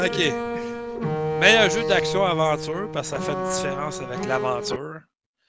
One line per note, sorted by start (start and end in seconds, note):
0.00 1.03 A#3
1.03 3.13 D#3
3.16 4.19 F#3
4.19 4.71 G#3